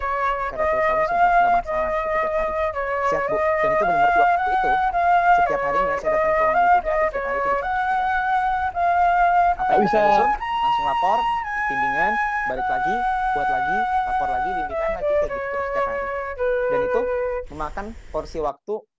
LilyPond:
\new Staff \with { instrumentName = "flute" } { \time 4/4 \tempo 4 = 110 cis''4 dis''4 f''4 dis''4~ | dis''4 cis''4 dis''4 f''4 | fis''4 f''4 cis''4 dis''4 | f''8 dis''8 cis''4 fis''2 |
f''4. fis''8 gis''4 ais''4~ | ais''4 gis''2 fis''4~ | fis''2. e''8 d''8 | cis''2 b'2 | }